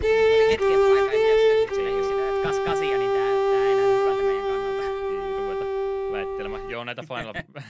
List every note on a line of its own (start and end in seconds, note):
0.02 0.58 A4
0.58 1.11 G4
1.11 1.67 A4
1.69 6.73 G4